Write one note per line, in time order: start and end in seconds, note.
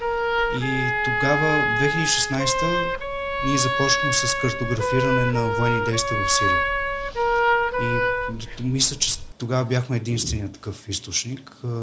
0.00 0.59 A#4
0.60 2.38 G#4
2.38 2.97 C5
3.00 4.78 C#5
4.78 5.33 B4
5.33 5.92 A#4
5.92 7.10 C#5
7.15 7.72 A#4
7.72 8.31 B4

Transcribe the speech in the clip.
И тогава, 2016 ние започнахме с картографиране на военни действия в Сирия. И мисля, че тогава бяхме единственият такъв източник.